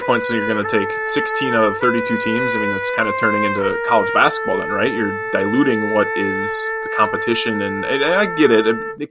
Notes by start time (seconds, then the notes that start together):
0.00 B4
0.63 A4
1.80 B4
2.99 C5
3.62 A#4
4.22 A4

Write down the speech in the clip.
point, so you're going to take 16 out of 32 teams. I mean, that's kind of turning into college basketball, then, right? You're diluting what is the competition, and, and I get it. it. It